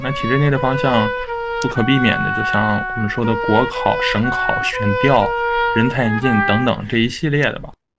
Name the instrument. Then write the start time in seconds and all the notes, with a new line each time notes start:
oboe
0.00 C#5
0.54 B4
1.27 A#4
1.74 F#4
3.23 A#4
3.73 B4
4.22 F#4
4.72 B4
5.20 A#4
6.01 G#4
6.21 G4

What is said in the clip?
那体制内的方向不可避免的，就像我们说的国考、省考、选调、人才引进等等这一系列的吧。